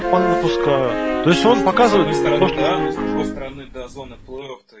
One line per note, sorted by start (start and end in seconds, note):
0.00 0.42 A3
0.00 0.84 F4
0.00 0.42 C5
0.00 0.44 F5
0.42 0.84 A#3
0.42 0.84 A#4
0.42 0.85 C#5
0.84 1.26 C4
0.84 1.26 D#4
0.84 1.05 G#4
0.84 1.27 D#5
1.05 1.26 F#4
1.27 1.69 C#4
1.27 1.70 C#4
1.27 1.47 F4
1.27 1.70 G#4
1.47 1.68 G4
1.70 2.12 G#3
1.70 2.08 D#4
1.70 2.54 G#4
1.70 2.08 C5
2.08 2.52 C#3
2.08 2.50 F4
2.08 2.92 A#4
2.52 2.94 D#3
2.52 2.74 D#4
2.52 2.96 G4
2.75 2.94 C#4
2.92 3.38 G#2
2.92 3.36 C4
2.92 3.38 D#4
2.92 3.34 G#4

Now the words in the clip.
вполне допускаю. То есть он Слушайте, показывает... С одной стороны, то, что- да, но с другой стороны, до зоны плей-офф